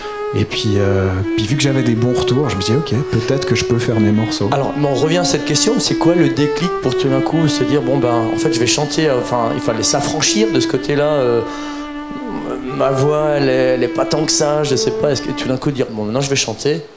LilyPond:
\new Staff \with { instrumentName = "viola" } { \time 4/4 \tempo 4 = 123 gis'4 fis'4. e'8 dis'4 | fis'4 gis'4 fis'2 | e'8 dis'8 cis'2 d'4 | e'4 a'8 g'8 fis'8 e'8 d'4 |
e'2 d'2~ | d'4 e'4 d'2~ | d'2 g'4 e'4~ | e'2 a4 d'4 | }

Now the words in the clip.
Et puis, euh, puis vu que j'avais des bons retours, je me dis ok, peut-être que je peux faire mes morceaux. Alors, mais on revient à cette question, c'est quoi le déclic pour tout d'un coup se dire, bon ben, en fait, je vais chanter, enfin, il fallait s'affranchir de ce côté-là. euh, ma voix, elle est, elle est pas tant que ça, je sais pas. Est-ce que tout d'un coup dire, bon, maintenant je vais chanter,